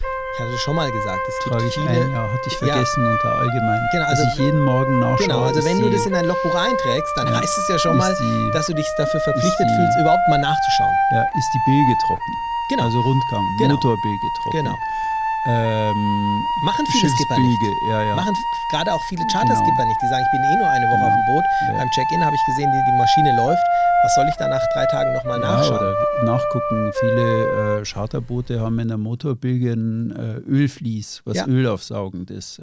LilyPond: \new Staff \with { instrumentName = "flute" } { \time 4/4 \tempo 4 = 69 c''2. d''4 | f''4 c''4 ais'4 c''4 | d''2 dis''4 f''4 | g''4 a''4 ais''2~ |
ais''4 a''4 ais''2~ | ais''2 a''4 g''4~ | g''4 a''4 g''4 f''4 | e''4 d''2 c''4 | }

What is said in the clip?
Ich hatte schon mal gesagt, es Trage gibt ich viele. ein, ja, hatte ich vergessen unter allgemein. Genau, also dass ich jeden Morgen nachschaue. Genau, also wenn du die- das in dein Logbuch einträgst, dann Ja. heißt es ja schon mal, die- dass du dich dafür verpflichtet die- fühlst, überhaupt mal nachzuschauen. Ja, ist die Bilge trocken. Genau. Also Rundgang, Genau. Motorbilge trocken. Genau. Ähm, Machen viele Skipper nicht. Ja, ja. Machen gerade auch viele Charterskipper Genau. nicht. Die sagen, ich bin eh nur eine Woche Genau. auf dem Boot. Ja. Beim Check-in habe ich gesehen, die, die Maschine läuft. Was soll ich da nach drei Tagen nochmal ja, nachschauen? oder nachgucken. Viele äh, Charterboote haben in der Motorbilge ein äh, Ölvlies, was ölaufsaugend ist.